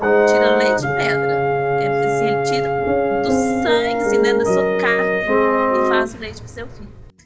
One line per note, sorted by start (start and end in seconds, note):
0.00 0.79 G#3
0.00 0.83 D#4
0.00 0.82 C5
0.00 0.81 F#5
0.79 2.81 C#3
0.79 5.27 C#4
0.79 4.45 F5
0.85 3.67 G#4
2.86 3.26 C#4
3.27 3.65 C4
3.65 4.04 A#3
3.65 5.26 A#4
4.04 4.45 G#3
4.45 5.26 F#3
4.45 6.07 D#5
5.26 6.07 G#3
5.26 6.08 C4
5.26 5.67 G#4
5.70 6.10 F#4